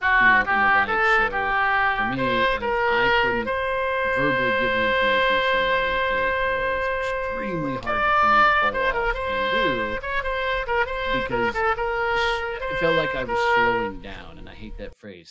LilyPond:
\new Staff \with { instrumentName = "oboe" } { \time 4/4 \tempo 4 = 138 fis'4 g'4 a'4 g'4~ | g'4 c''4 ais'2 | c''1~ | c''1~ |
c''2 d''2 | c''8 ais'8 c''2 cis''8 c''8~ | c''8 ais'8 c''4 ais'8 a'8 ais'4~ | ais'4 c''4. ais'4. | }